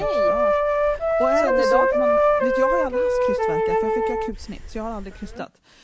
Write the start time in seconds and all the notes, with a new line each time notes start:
0.00 D5
0.99 E5
1.46 C5
1.91 D5
2.39 C5
2.91 B4
3.38 A4